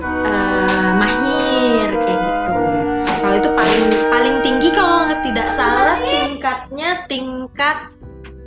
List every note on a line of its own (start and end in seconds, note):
0.00 1.24 B2
0.00 2.50 D#4
0.00 1.87 F#4
0.00 1.25 B4
1.24 1.87 B3
1.24 1.92 D#5
1.87 2.21 A#3
1.87 2.49 B4
1.87 2.83 F5
2.21 2.52 G#3
2.50 3.15 A#3
2.50 3.13 D4
2.50 6.26 A#4
2.83 3.77 F#5
3.14 6.26 D#3
3.14 6.26 D#4
3.78 5.97 G5
5.97 6.26 F#5